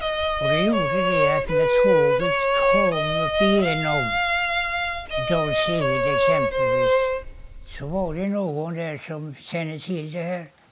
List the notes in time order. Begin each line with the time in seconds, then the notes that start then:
0.00 D#5
0.72 C#5
1.48 B4
2.19 C#5
2.91 D#5
3.61 F5
5.10 D#5
5.80 C#5
6.51 C5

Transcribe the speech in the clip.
Och det gjorde det att när tåget kom upp igenom Dals exempelvis så var det någon där som kände till det här